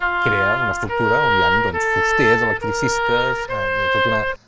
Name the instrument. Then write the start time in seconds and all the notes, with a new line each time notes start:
oboe
0.00 F4
0.89 A#4
1.72 A4
2.61 A#4
3.48 C5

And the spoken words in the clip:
crea una estructura on hi ha doncs, fusters, electricistes, eh, tota, una,